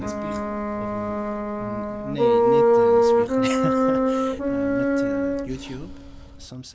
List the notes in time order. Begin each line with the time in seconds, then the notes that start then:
0.00 G#3
2.17 A#3
3.26 C4
4.38 C#4